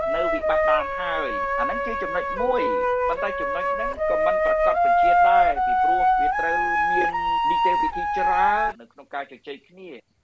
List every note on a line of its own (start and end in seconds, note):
0.00 0.39 E5
0.40 0.78 D#5
0.78 2.36 C#5
2.36 3.15 B4
3.15 3.94 C#5
3.97 4.74 D#5
4.74 5.53 F5
5.54 6.31 F#5
6.31 7.10 G#5
7.11 7.90 A#5
7.92 8.71 G#5